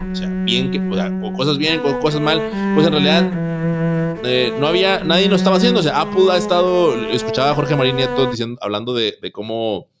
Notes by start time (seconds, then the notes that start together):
0.00 F#3
1.65 B3
2.10 A3
2.52 G3
2.91 F#3
3.33 E3
4.16 A3
5.00 F#3
5.83 G#3
6.66 A3
7.54 B3